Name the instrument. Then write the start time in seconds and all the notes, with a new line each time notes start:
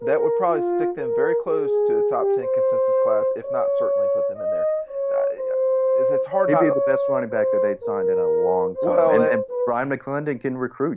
horn
0.00 A#4
0.47 F4
0.96 A#4
1.46 G#4
2.17 G4
2.41 C5
3.41 C#5
4.35 D#5
4.86 C#5
5.36 C5
6.28 C#5
7.29 C5
7.81 A#4
8.74 C5
9.49 B4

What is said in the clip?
that would probably stick them very close to a top ten consensus class, if not certainly put them in there. Uh, it's, it's, hard. He'd be to, the best running back that they'd signed in a long time, well, and, that, and, Brian McClendon can recruit.